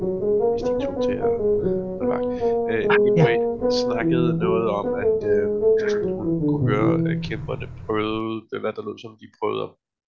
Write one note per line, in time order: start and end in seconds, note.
0.00 0.20 F#3
0.20 0.39 G#3
0.39 0.59 A#3
0.62 0.79 B3
0.79 0.96 C#4
0.96 1.16 B3
1.20 1.38 A#3
1.38 1.58 G#3
1.63 2.01 F#3
2.01 2.39 B3
2.39 2.79 A#3
2.82 3.18 G#3
3.18 3.58 A#3
3.61 4.00 B3
4.00 4.40 E3
4.41 4.81 F#3
4.83 5.01 B3
5.01 5.21 A3
5.21 5.61 G#3
5.61 5.80 A3
5.80 6.00 G#3
6.02 6.22 F#3
6.22 6.39 E3
6.39 6.59 D3
6.60 6.79 B2
6.79 7.19 E3